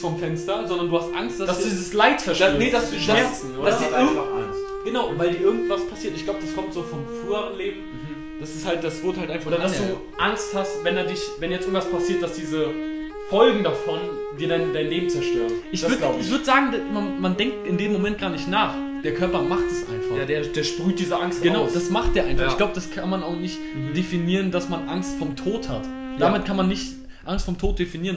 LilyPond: \new Staff \with { instrumentName = "viola" } { \time 4/4 \tempo 4 = 71 f'2~ f'8 dis'8 d'4 | g'2 f'4 dis'4 | ais4 dis'2. | gis'4. fis'8 f'8 dis'4 gis'8~ |
gis'4 fis'8 f'4 dis'4 cis'8~ | cis'8 gis4 cis'4 f'4 fis'8 | f'2. dis'4~ | dis'4 cis'4 c'2 | }